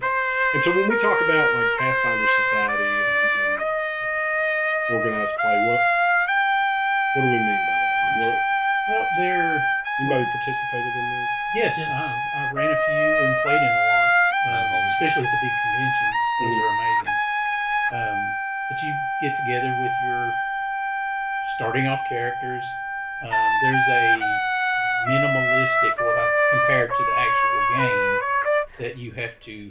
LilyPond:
\new Staff \with { instrumentName = "trumpet" } { \time 4/4 \tempo 4 = 67 c''4 ais'4 c''4 d''4 | dis''2 f''4 g''4~ | g''2. gis''4~ | gis''2 dis''4 f''4 |
g''4 gis''4 ais''4 gis''4 | g''1~ | g''2 a''8 g''8 fis''4 | e''4 d''4 cis''4 b'8 cis''16 d''16 | }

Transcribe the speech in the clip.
Yeah. and so when we talk about like Pathfinder Society and and organized play, what what do we mean by that? Like, what Well, they're anybody participated in those? yes, Yes. I, I ran a few and played in a lot, um, especially at the big conventions. Those Mhm. are amazing. Um, but you get together with your starting off characters. Um, there's a minimalistic what I compared to the actual game that you have to